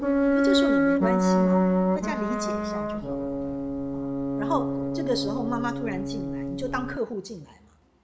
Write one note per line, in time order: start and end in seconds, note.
0.00 1.00 C#4
1.00 2.00 F#3
2.01 3.00 G#3
3.00 6.97 C#3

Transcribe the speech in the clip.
可这时候也没关系嘛，大家理解一下就好了。对。啊，然后这个时候妈妈突然进来，你就当客户进来